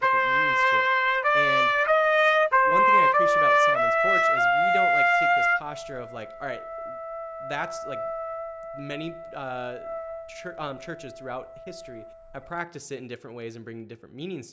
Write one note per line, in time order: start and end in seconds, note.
0.01 1.23 C5
1.23 1.86 D5
1.86 2.49 D#5
2.51 3.12 C5
3.12 3.75 D5
3.75 4.36 E5
4.36 5.61 F5
5.61 12.48 E5